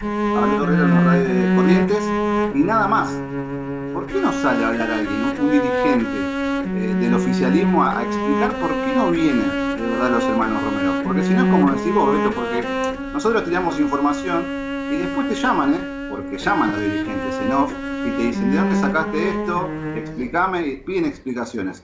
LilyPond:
\new Staff \with { instrumentName = "cello" } { \time 4/4 \tempo 4 = 95 gis4 f4 fis4 gis4 | cis2~ cis8 cis'4 dis'8 | cis'8 b4 cis'4 fis4.~ | fis8 gis4 c'4 cis'4 c'8~ |
c'8 cis'4 fis4 gis4 ais8 | c'8 cis'2.~ cis'8~ | cis'2 dis'4 c'4 | cis'4 g4 gis4 dis4 | }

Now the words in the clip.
habló Herrera en una radio de Corrientes y nada más. ¿Por qué no sale a hablar alguien, un dirigente eh, del oficialismo a, explicar por qué no vienen de verdad los hermanos Romero? Porque si no es como decís vos, Beto, porque nosotros tiramos información y después te llaman, ¿eh? Porque llaman los dirigentes en off y te dicen, ¿de dónde sacaste esto? Explícame y piden explicaciones.